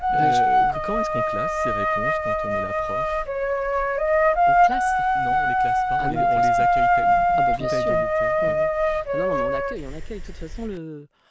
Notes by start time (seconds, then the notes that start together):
0.00 F#5
0.72 D#5
3.25 C#5
3.98 D#5
4.35 F5
4.68 F#5
6.14 F5
7.59 D#5
9.05 C#5